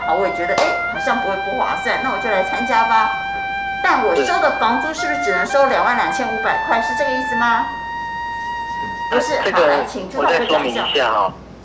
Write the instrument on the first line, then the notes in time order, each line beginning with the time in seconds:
trumpet
0.00 F5
0.95 G5
4.97 F5
5.48 G5
6.48 A5
7.45 A#5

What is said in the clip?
好，我也觉得哎，好像不会不划算，那我就来参加吧。但我收的房租是不是只能收两万两千五百块？是这个意思吗？不是，好，来，请出来讲一下。